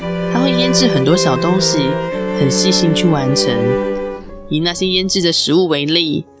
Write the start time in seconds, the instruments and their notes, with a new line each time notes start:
0.00 cello F3, viola G4, violin B4 D5
1.04 cello E3, violin C5
1.59 violin A#4
2.10 cello F#3, viola D4, violin A4
3.16 cello G3, violin G4 B4